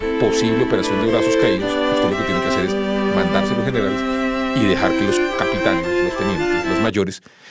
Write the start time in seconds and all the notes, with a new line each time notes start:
0.00 A3 C4 E4 A4
0.80 D4 B4
1.06 E4 A4 C5
1.57 B3 D4 G4 D5
2.11 C4 E5
2.65 G3 B3 D5
3.72 C4 E5
4.75 E4 C5 G5
5.05 D4 F4
5.28 E4 G4
5.58 C4 E4
5.82 F4 A5
6.09 E4 G4
6.36 D4 F4 F5
6.63 C4 E4 E5